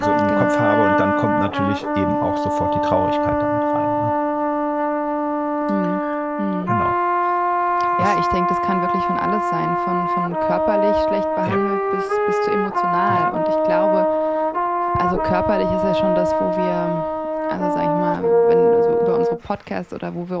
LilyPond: \new Staff \with { instrumentName = "trombone" } { \time 4/4 \tempo 4 = 99 d'2~ d'8 cis'8 d'4~ | d'1~ | d'2. f'4~ | f'1~ |
f'4 dis'2 g'4 | gis'4 f'4 dis'2 | f'4 dis'2.~ | dis'4 d'4 ais2 | }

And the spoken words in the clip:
so im genau. Kopf habe. Und dann kommt natürlich eben auch sofort die Traurigkeit damit rein. Ne? Mhm. Mhm. Genau. Ja, ich denke, das kann wirklich von alles sein, von, von körperlich schlecht behandelt ja. bis, bis zu emotional. Ja. Und ich glaube, also körperlich ist ja schon das, wo wir, also sag ich mal, wenn also über unsere Podcasts oder wo wir